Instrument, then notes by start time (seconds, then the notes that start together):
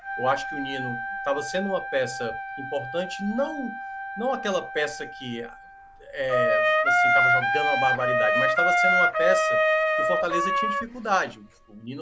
trumpet
0.00 G5
6.29 D#5
6.84 F5
7.41 G5
7.99 D#5
8.56 F5
9.13 D#5
10.29 C#5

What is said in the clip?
Eu acho que o Nino estava sendo uma peça importante, não não aquela peça que é, assim estava jogando uma barbaridade, mas estava sendo uma peça que o Fortaleza tinha dificuldade. O Nino